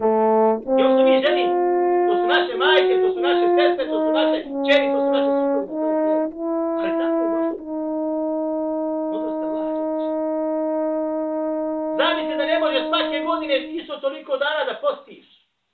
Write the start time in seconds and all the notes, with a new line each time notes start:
0.00 A3
0.65 C4
1.23 F4
2.51 F#4
3.14 F4
3.78 D#4
4.43 C#4
5.67 D#4
6.30 E4
7.58 D#4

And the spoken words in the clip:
I ovo što mi želimo. To su naše majke, to su naše sestre, to su naše čeri, to su naše supruge na kraju kraju. Ali tako je došlo. Mudrost Allaha Đelešanu. Zamisli da ne može svake godine isto toliko dana da postiš.